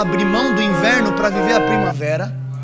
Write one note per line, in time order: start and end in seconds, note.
0.00 0.64 C#3
0.00 0.66 F4
0.00 0.98 G#4
0.00 1.29 C#5
0.65 1.29 F3
0.65 1.31 C#4
0.98 1.30 A#4
1.29 1.91 D#3
1.29 1.91 D#4
1.29 1.91 C5
1.29 1.91 F#5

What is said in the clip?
abrir mão do inverno para viver a primavera?